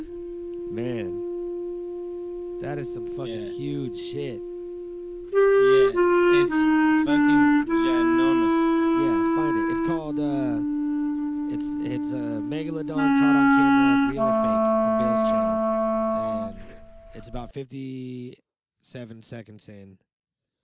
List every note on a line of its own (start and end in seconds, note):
0.00 5.29 F4
5.32 5.90 G4
5.93 6.47 F4
6.47 7.04 D#4
7.04 7.63 D4
7.66 10.01 E4
10.01 12.94 D4
12.94 14.12 C#4
14.16 16.51 A3